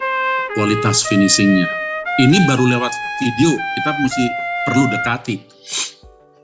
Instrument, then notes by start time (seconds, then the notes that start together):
trumpet
0.00 C5
0.49 G#4
1.03 D#5
2.05 F5
2.31 G5
2.56 G#5
3.57 G5
4.10 F5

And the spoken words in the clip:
kualitas finishingnya. Ini baru lewat video, kita mesti perlu dekati.